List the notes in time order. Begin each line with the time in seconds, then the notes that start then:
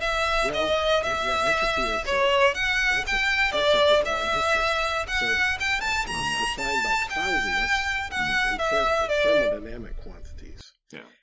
0.00 E5
0.53 D#5
1.03 E5
2.06 C#5
2.54 F#5
3.07 G5
3.52 D5
4.05 E5
5.07 F#5
5.60 G5
5.80 A5
6.06 A#5
6.57 A5
7.09 G5
8.10 F#5
8.58 E5
9.08 D5